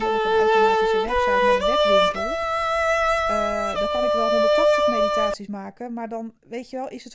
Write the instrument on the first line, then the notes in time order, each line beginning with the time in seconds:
violin
0.00 A4
1.08 B4
1.60 D5
2.14 E5
3.75 D5